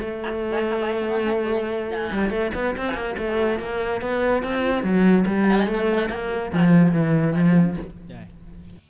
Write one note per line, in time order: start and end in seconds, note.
0.00 2.10 A3
2.11 2.30 G3
2.30 2.51 A3
2.54 2.75 B3
2.77 2.94 C4
2.94 3.15 A#3
3.18 3.59 A3
3.59 4.01 A#3
4.01 4.43 B3
4.43 4.83 C4
4.83 5.25 F#3
5.26 5.67 G3
5.67 6.09 A3
6.09 6.51 A#3
6.52 6.92 F3
6.92 7.34 E3
7.34 7.76 F3